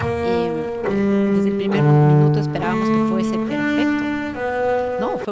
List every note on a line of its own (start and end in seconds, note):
0.00 0.85 A#3
0.87 1.74 G3
1.75 2.62 D3
2.62 3.48 A3
3.48 4.34 D4
4.34 5.21 B3